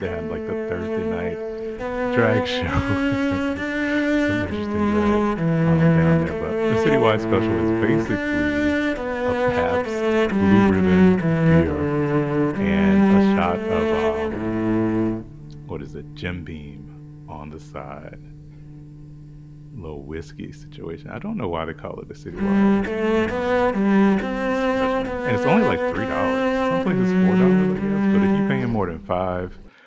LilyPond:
\new Staff \with { instrumentName = "cello" } { \time 4/4 \tempo 4 = 67 a2 b4 cis'4 | d'4 gis4 e4 a4 | a,4 d'4 b4 a8 g8 | fis8 e8 d4 g4 a4 |
a,4 d2.~ | d1~ | d4 g8 a8 b8 g8 c'4 | b4 c'4 fis4 g4 | }